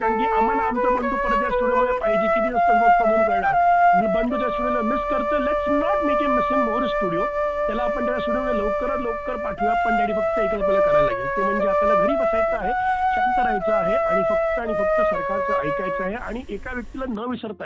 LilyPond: \new Staff \with { instrumentName = "flute" } { \time 4/4 \tempo 4 = 119 a'4. b'8 cis''4 b'4 | e''4 f''4 e''8 f''16 g''16 f''4 | e''8 d''2.~ d''8~ | d''1~ |
d''2. f''4 | e''4 d''4 cis''4 d''4 | e''4 fis''2 e''4~ | e''4 dis''4 cis''2 | }